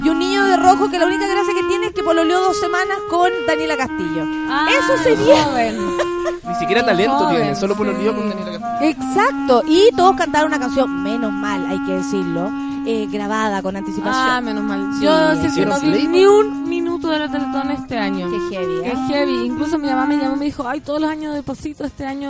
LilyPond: \new Staff \with { instrumentName = "clarinet" } { \time 4/4 \tempo 4 = 94 cis'4. dis'8 f'4 gis'4~ | gis'4 ais'4 dis'2~ | dis'4 f'4 ais2 | gis4. ais8 c'8 cis'8 dis'8 c'8 |
cis'1~ | cis'4. dis'4 cis'4.~ | cis'2. c'4 | cis'8 f'8 fis'8 c'8 f'8 dis'8 d'4 | }